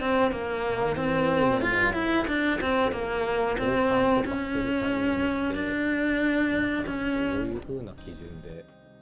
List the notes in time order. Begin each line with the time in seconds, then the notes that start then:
0.00 C4
0.31 A#3
0.96 C4
1.61 F4
1.93 E4
2.27 D4
2.61 C4
2.91 A#3
3.58 C4
4.25 C#4
5.54 D4
6.86 C#4